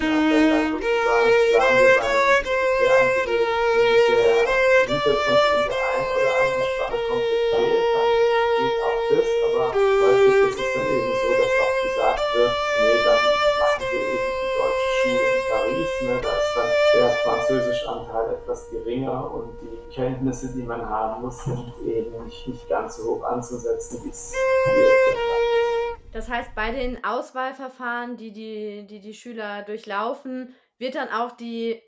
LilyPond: \new Staff \with { instrumentName = "violin" } { \time 4/4 \tempo 4 = 74 dis'4 ais'4 c''8 cis''8 c''4 | ais'4. c''8 d''4 c''4~ | c''8 ais'2.~ ais'8 | g'4 c''2 d''4~ |
d''4 c''2. | d''2 ais'2~ | ais'1~ | ais'2 c''4 ais'4 | }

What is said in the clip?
Ne? Wenn dann sozusagen, sagen wir bei einem Militärangehörigen, die der Hintergrund in der einen oder anderen Sprache komplett fehlt, dann geht auch das, aber häufig ist es dann eben so, dass auch gesagt wird, nee, dann machen wir eben die deutsche Schule in Paris, ne? da ist dann der französische Anteil etwas geringer und die Kenntnisse, die man haben muss, sind eben nicht, nicht ganz so hoch anzusetzen, wie es hier der Fall ist. Das heißt, bei den Auswahlverfahren, die die, die die Schüler durchlaufen, wird dann auch die,